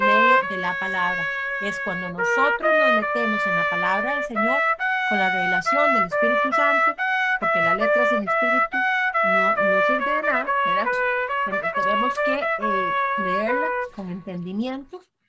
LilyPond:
\new Staff \with { instrumentName = "trumpet" } { \time 4/4 \tempo 4 = 138 c''4 cis''2.~ | cis''4 ais'4 dis''4 d''4~ | d''2 e''4 fis''4~ | fis''4 e''4 d''4 e''4 |
fis''4 e''4 d''4 e''4 | fis''4 e''4 d''4 cis''8 d''16 e''16 | cis''4 b'4 cis''8 d''16 e''16 cis''4 | d''8 e''8 cis''2 b'4 | }